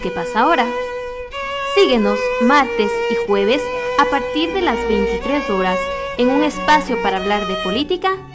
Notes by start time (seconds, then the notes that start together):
0.00 B4
1.31 C#5
1.95 B4
2.62 A#4
3.27 B4
4.58 A#4
5.21 C#5
6.17 B4
6.53 C#5
6.87 A#4
7.16 D#5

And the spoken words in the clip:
qué pasa ahora. Síguenos martes y jueves a partir de las 23 horas en un espacio para hablar de política,